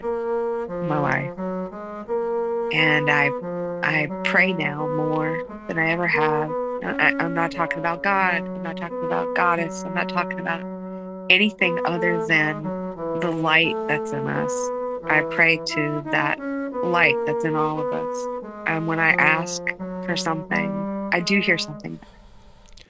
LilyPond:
\new Staff \with { instrumentName = "bassoon" } { \time 4/4 \tempo 4 = 88 ais4 f4 fis8 gis8 ais4 | b4 f4 fis4 b4 | gis4 ais8 b8 cis'4 cis4 | fis4 b4 fis2~ |
fis4 b8 a8 gis8 fis8 e4 | a4 b4 e4 e'8 dis'8 | cis'8 b8 ais4 b4 gis4 | f4 fis4 g4 gis4 | }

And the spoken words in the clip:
in my life. And I I pray now more than I ever have Uh, I, I'm not talking about God. I'm not talking about goddess. I'm not talking about anything other than the light that's in us. I pray to that light that's in all of us. And when I ask for something, I do hear something back.